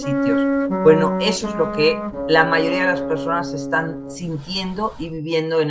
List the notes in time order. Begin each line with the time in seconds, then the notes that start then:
0.00 C#4
0.69 F#3
1.42 G#3
2.11 C#3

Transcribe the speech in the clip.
sitios. Bueno, eso es lo que la mayoría de las personas están sintiendo y viviendo en